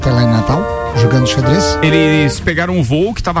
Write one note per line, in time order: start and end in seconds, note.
0.00 0.48 D4
0.00 0.95 F4
0.00 0.92 D5
0.00 0.47 A5
0.48 0.95 A#3
0.48 0.93 A#5
0.92 1.40 D#4
0.92 1.42 G4
0.92 1.15 A#4
0.92 1.40 G5
1.17 1.41 C5
1.40 1.86 D4
1.40 1.88 A4
1.40 2.35 D5
1.40 1.88 F#5
1.86 2.33 G3
1.86 2.35 A#4
1.86 2.35 G5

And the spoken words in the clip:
tá lá em Natal, jogando xadrez? Eles pegaram um voo que estava